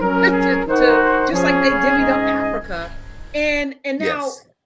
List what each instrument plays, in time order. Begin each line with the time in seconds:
0.00 bassoon F#3, clarinet C#4, oboe A#4, flute A#4
0.32 oboe G#4
0.65 bassoon D#3, clarinet D#4, oboe F#4, flute C5
1.30 bassoon F3, clarinet C#4, oboe G#4, flute C#5
1.67 bassoon C#3
1.95 bassoon G#2, flute D#5